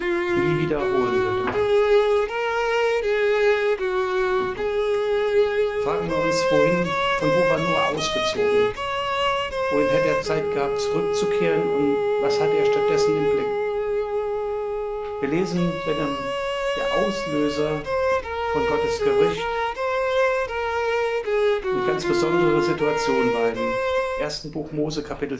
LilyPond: \new Staff \with { instrumentName = "violin" } { \time 4/4 \tempo 4 = 79 f'4 fis'4 gis'4 ais'4 | gis'4 fis'4 gis'2 | c''4 cis''8 c''8 cis''8 dis''8 gis'8 cis''8~ | cis''8 c''4 gis'2~ gis'8~ |
gis'1~ | gis'8 cis''2. c''8 | ais'4 gis'8 ais'8 c''4 ais'4 | gis'8 fis'8 f'4 ais'4 c''4 | }